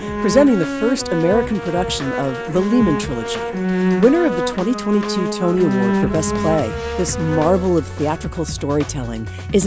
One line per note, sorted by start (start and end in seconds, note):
0.00 0.48 G#3
0.48 0.98 C#4
0.98 1.49 B3
1.49 2.00 A#3
2.03 2.24 B3
2.24 2.50 A#3
2.54 3.04 G#3
3.04 3.53 A#3
3.53 4.04 F#3
4.04 4.54 B3
4.55 5.57 G#3
5.59 6.08 G3
6.08 6.58 G#3
6.58 7.09 A#3
7.10 7.61 B3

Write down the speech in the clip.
presenting the first American production of The Lehman Trilogy. Winner of the 2022 Tony Award for Best Play, this marvel of theatrical storytelling is